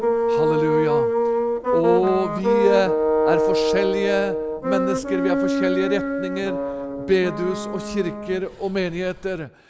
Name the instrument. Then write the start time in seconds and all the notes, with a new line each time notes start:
bassoon
0.00 A#3
1.63 B3
1.81 A#3
2.00 G#3
2.42 A#3
2.83 D#3
4.61 C4
5.02 C#4
6.41 C#3
7.21 G#3